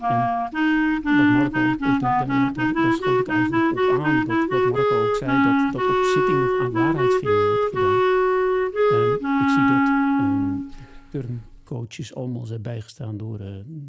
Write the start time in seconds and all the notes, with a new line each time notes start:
0.00 A#3
0.52 D#4
1.03 D4
1.50 D#4
1.79 C#4
2.00 B3
2.26 C#4
2.55 D#4
2.73 E4
2.99 F#4
3.26 D#4
3.49 E4
3.73 F#4
4.00 D#4
4.26 E4
4.47 F#4
4.72 G#4
5.23 C#4
5.75 F#4
6.71 E4
6.94 F#4
7.22 G#4
7.72 F#4
8.72 G#4
9.20 C#4